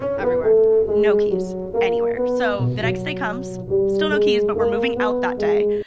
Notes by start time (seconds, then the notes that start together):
0.00 C#4
0.22 B3
0.42 A3
0.87 G#3
1.29 F#3
1.73 A#3
2.16 B3
2.59 B2
2.80 F#3
3.69 G3
4.09 G#3
4.55 A#3
4.95 B3
5.37 G#3